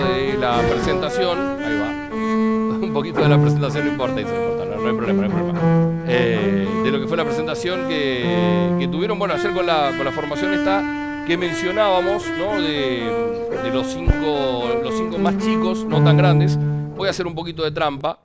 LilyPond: \new Staff \with { instrumentName = "double bass" } { \time 4/4 \tempo 4 = 113 fis8 gis8 ais8 fis8 b8 cis'8 d'4 | a2 d4 d'8 c'8 | ais4 a8 g8 f8 e4 f8 | g8 a4 ais4 c'4 f8~ |
f4. f'4 e'4 d'8~ | d'4. e'4 f'8 e'8 d'8 | c'8 ais4 c'4 d'8 c'8 ais8 | a8 g8 a4 d2 | }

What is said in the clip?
de la presentación. Ahí va. Un poquito de la presentación, no importa, dice, no importa, no, no hay problema, no hay problema. Eh, de lo que fue la presentación que, que tuvieron, bueno, ayer con la, con la formación esta que mencionábamos, ¿no? De, mm, de los, cinco, los cinco más chicos, no tan grandes. Voy a hacer un poquito de trampa